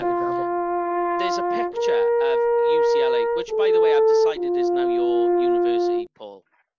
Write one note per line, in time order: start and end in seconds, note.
0.00 1.73 F4
1.73 3.47 A#4
3.48 4.35 A4
4.35 6.07 F4